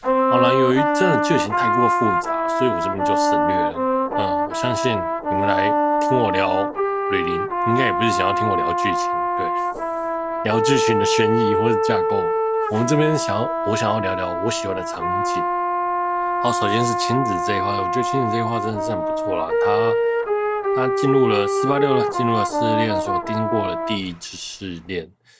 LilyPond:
\new Staff \with { instrumentName = "trombone" } { \time 4/4 \tempo 4 = 80 c'4 d'4 f'4 e'4 | d'4 c'8 d'8 e'4 d'4~ | d'4 g'4 f'2~ | f'4 e'4 a'2~ |
a'4 e'2. | f'1~ | f'4 dis'4 ais'4 gis'8 g'8~ | g'4 gis'8 f'8 d'8 dis'16 f'16 e'4 | }